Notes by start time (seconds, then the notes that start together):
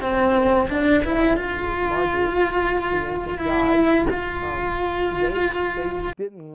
0.00 C4
0.69 D4
1.04 E4
1.36 F4
3.38 E4
4.10 F4